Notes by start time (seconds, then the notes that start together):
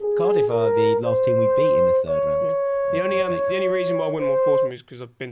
0.00 G#4
0.50 A#4
1.03 C5
2.06 C#5
4.18 C5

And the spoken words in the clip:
Cardiff are the last team we beat in the third round. The only um, the only reason why I wouldn't want Portsmouth is because I've been